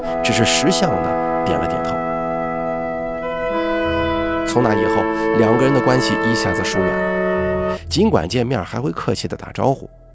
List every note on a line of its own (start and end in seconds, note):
0.00 3.49 E3
0.00 3.49 B3
0.00 3.21 G#4
0.00 4.55 E5
3.21 4.55 B4
3.49 4.55 G#3
3.49 6.70 E4
4.55 5.62 A3
4.55 7.76 A4
4.55 6.70 C#5
5.65 6.71 G#3
6.70 7.77 F#3
6.70 7.77 F#4
6.70 7.77 D#5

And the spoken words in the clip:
只是识相的点了点头。从那以后，两个人的关系一下子疏远了。尽管见面还会客气的打招呼，